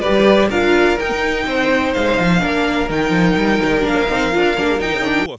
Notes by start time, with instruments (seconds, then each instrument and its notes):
0.00 viola G4, violin B4 D5
0.08 cello G3
0.49 cello D4, viola F4, violin A#4 F5
0.99 viola D#4, cello D#4, violin G5
1.46 cello C4, violin C5
1.93 cello G#3, violin F5
2.18 cello F3
2.39 cello A#3, viola D4, violin A#4
2.89 cello D#3, viola D#4, violin G5
3.10 cello F3
3.36 cello G3
3.62 cello D#3
3.80 cello A#3, viola D4, violin F5
4.09 cello C4, viola D#4
4.31 cello D4, viola F4
4.57 cello A#3, viola D4
4.78 viola D#4, cello D#4, violin G5
5.04 viola D4